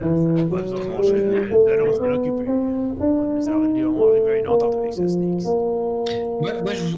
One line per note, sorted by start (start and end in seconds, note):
0.00 0.50 E3
0.50 0.97 F#3
0.97 1.46 G3
1.50 1.99 A3
1.99 2.46 B3
2.46 2.96 C4
3.00 3.46 D4
3.46 3.95 D#4
3.97 4.47 A3
4.47 4.96 A#3
4.96 5.44 F3
5.44 6.93 A#3